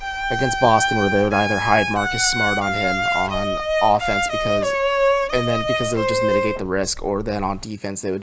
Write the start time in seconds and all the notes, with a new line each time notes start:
0.00 G5
1.30 G#5
1.95 F#5
2.61 F5
3.30 D#5
3.99 F5
4.29 D#5
4.62 C#5
5.28 D#5
5.95 C5